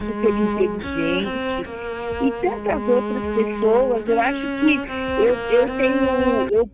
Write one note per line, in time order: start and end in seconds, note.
0.00 0.80 G#3
0.83 1.23 C#4
1.23 1.64 C4
1.65 2.45 A#3
2.45 4.06 G#3
4.06 4.87 C#4
4.87 5.28 C4
5.30 5.67 A#3
5.67 6.48 C4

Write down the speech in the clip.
super inteligente, e tantas outras pessoas. Eu acho que eu, eu tenho, eu,